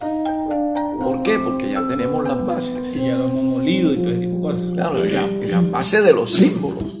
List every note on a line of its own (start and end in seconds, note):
0.01 0.48 D#4
0.48 0.97 D4
0.99 1.97 C4
1.97 2.96 B3
2.96 3.93 C4
3.93 4.92 F3
4.92 5.89 G3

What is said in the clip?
¿Por qué? Porque ya tenemos las bases. Y ya lo hemos molido y todo ese tipo de cosas. Claro, y la, y la base de los símbolos